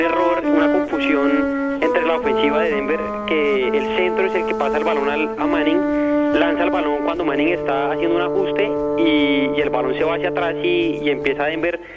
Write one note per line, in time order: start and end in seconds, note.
0.00 0.42 E4
0.42 0.87 D4
0.90 1.79 C#4
1.80 2.21 B3
2.21 2.66 A3
2.70 3.59 G#3
3.59 5.36 A3
5.36 7.16 D4
7.17 11.65 D3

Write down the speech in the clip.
error, una confusión entre la ofensiva de Denver que el centro es el que pasa el balón al- a Manning. Lanza el balón cuando Manning está haciendo un ajuste y, y el balón se va hacia atrás y, y empieza Denver